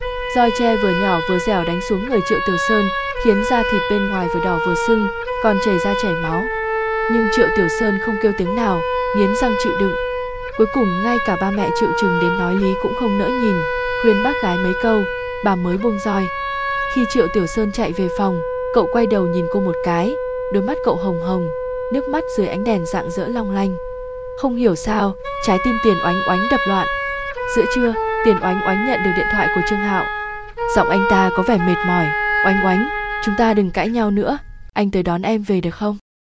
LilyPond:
\new Staff \with { instrumentName = "oboe" } { \time 4/4 \tempo 4 = 57 b'2 cis''4 b'4 | ais'4 b'4 a'2 | b'2 cis''4 ais'4 | b'2. cis''4~ |
cis''4 b'2.~ | b'1 | cis''2 b'8 a'8 gis'4~ | gis'4 ais'4 gis'2 | }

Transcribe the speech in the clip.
Roi tre vừa nhỏ vừa dẻo đánh xuống người triệu tiểu sơn, khiến da thịt bên ngoài vừa đỏ vừa sưng, còn chảy ra chảy máu. Nhưng triệu tiểu sơn không kêu tiếng nào, nghiến răng chịu đựng cuối cùng ngay cả ba mẹ triệu chừng đến nói lý cũng không nỡ nhìn, khuyên bác gái mấy câu, bà mới buông roi. Khi triệu tiểu sơn chạy về phòng, cậu quay đầu nhìn cô một cái, đôi mắt cậu hồng hồng, nước mắt dưới ánh đèn dạng dỡ long lanh. Không hiểu sao, trái tim tiền oánh oánh đập loạn. Giữa trưa, tiền oánh oánh nhận được điện thoại của trương hạo. Giọng anh ta có vẻ mệt mỏi. Oánh oánh, chúng ta đừng cãi nhau nữa, anh tới đón em về được không?